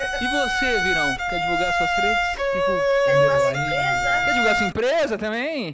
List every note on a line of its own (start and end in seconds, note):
0.00 1.18 F#5
1.18 2.35 F5
2.37 3.53 C#5
3.53 4.71 F5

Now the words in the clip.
E você, Virão, quer divulgar suas redes? Divulgue. Quer divulgar Underline- surpresa? Quer divulgar sua empresa também?